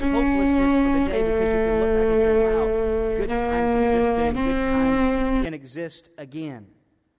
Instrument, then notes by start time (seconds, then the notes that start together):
viola
0.00 C#4
1.12 A3
3.28 A#3
4.34 C4